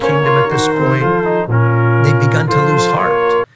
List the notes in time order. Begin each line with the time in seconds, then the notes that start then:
0.00 A#3 C#4 C5 C#5
0.24 F4 A#4
0.49 D#3 F#4 C5
0.75 C4
0.97 F3 F4 A4
1.23 D#4
1.47 A#2 C#4 F4 A#4
2.47 F3 F4 A4 C5
2.96 A#3 A#4 C#5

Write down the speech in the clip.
kingdom at this point, they've begun to lose heart